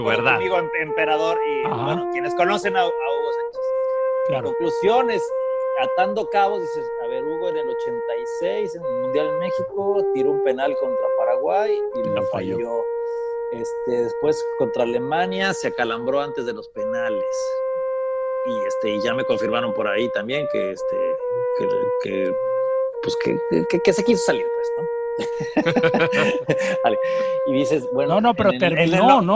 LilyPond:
\new Staff \with { instrumentName = "horn" } { \time 4/4 \tempo 4 = 68 ais'4 a'4 f'4 ais'4 | c''4 ais'4 c''4 ais'4~ | ais'2 c''4 g'4 | c''4 gis'8 c''8 ais'2~ |
ais'2. c''4~ | c''2. d''8 c''8 | b'4 c''4 ais'2~ | ais'4 b'4 c''4. b'8 | }